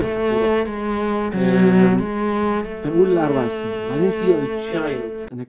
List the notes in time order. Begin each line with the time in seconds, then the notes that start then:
0.00 A3
0.66 G#3
1.33 F#3
1.98 G#3
2.64 A3